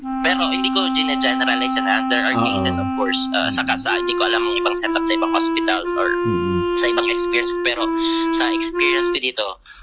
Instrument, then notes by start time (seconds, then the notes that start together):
clarinet
0.00 C4
3.87 F4
4.83 E4
5.82 F4
7.76 E4
8.71 F4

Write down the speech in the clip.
Pero hindi ko gine-generalize na. There are Oo. cases, of course. Uh, Saka sa, hindi ko alam ang ibang setup sa ibang hospitals or Mm-mm. sa ibang experience ko. Pero sa experience ko dito,